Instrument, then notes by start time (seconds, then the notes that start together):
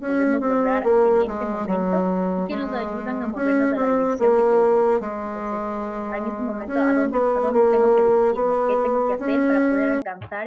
bassoon
0.00 C#4
0.40 C4
0.83 A#3
1.27 G#3
1.67 F#3
2.49 G#3
3.35 C#4
3.75 C4
4.19 A#3
5.00 G#3
6.67 C#4
7.11 B3
7.52 A#3
8.34 B3
9.19 C#4